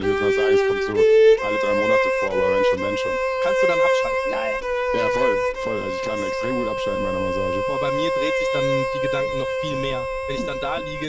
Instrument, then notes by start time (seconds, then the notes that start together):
violin
0.02 G4
0.94 A4
1.37 C5
2.31 B4
2.77 C5
4.61 B4
5.54 C5